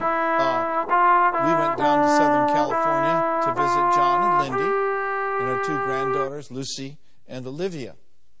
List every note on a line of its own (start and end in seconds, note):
0.00 0.88 E4
0.90 1.33 F4
1.33 1.77 E4
1.79 2.68 D4
2.70 3.56 E4
3.56 4.46 F4
4.51 6.28 G4